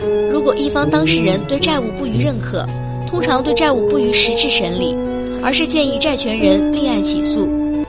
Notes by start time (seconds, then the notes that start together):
0.00 G#3
0.81 D#3
1.07 E3
1.32 C#3
1.59 F#3
2.12 B2
3.16 B3
3.46 A#3
3.74 G#3
4.24 A#3
4.76 B3
5.84 C#4
6.39 D4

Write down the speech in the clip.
如果一方当事人对债务不予认可，通常对债务不予实质审理，而是建议债权人另案起诉。